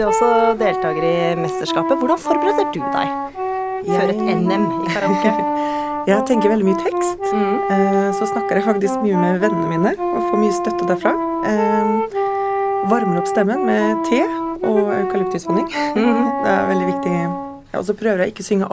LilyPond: \new Staff \with { instrumentName = "saxophone" } { \time 4/4 \tempo 4 = 109 a'4 fis'2 e'4 | d'4 cis'4 fis'4 g'8 fis'8 | e'4 d'2 c'8 d'8 | e'8 f'8 g'2. |
c'8 d'8 e'4 f'2 | e'4 a'4 g'2~ | g'8 fis'8 e'4. fis'16 g'16 fis'4 | e'8 d'8 cis'2. | }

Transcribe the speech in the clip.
er også deltaker i mesterskapet. Hvordan forbereder du deg før et NM i karaoke? jeg tenker veldig mye tekst. Mm. Så snakker jeg faktisk mye med vennene mine og får mye støtte derfra. Varmer opp stemmen med te og eukalyptushonning. Mm. Det er veldig viktig. Og så prøver jeg ikke å synge